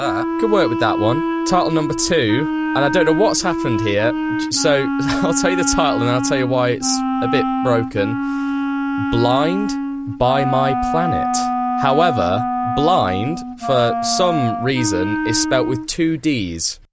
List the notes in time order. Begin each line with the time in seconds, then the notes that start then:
0.00 E4
2.25 D#4
3.39 E4
3.95 D#4
4.52 C#4
6.78 C4
7.91 C#4
10.17 B3
13.57 A#3
14.72 D#4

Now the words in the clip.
that. We can work with that one. Title number two, and I don't know what's happened here. So I'll tell you the title, and I'll tell you why it's a bit broken. Blind by My Planet. However, blind for some reason is spelt with two D's.